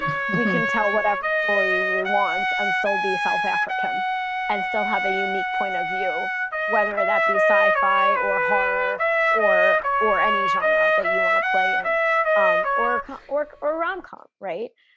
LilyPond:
\new Staff \with { instrumentName = "trumpet" } { \time 4/4 \tempo 4 = 147 cis''2. dis''4~ | dis''4 fis''2 gis''4~ | gis''4 fis''2.~ | fis''1 |
dis''4 e''4 dis''4 cis''4 | b'2 e''4 dis''4 | cis''2 dis''4 e''4 | fis''4 e''4 dis''4 cis''4 | }